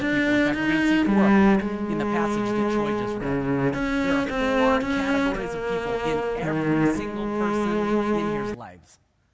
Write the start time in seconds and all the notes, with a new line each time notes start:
0.00 D4
0.54 D#4
1.06 G3
1.60 G#3
3.20 C#3
3.73 C#4
4.29 C4
4.81 C#4
5.34 A#3
6.41 D#3
6.95 G#3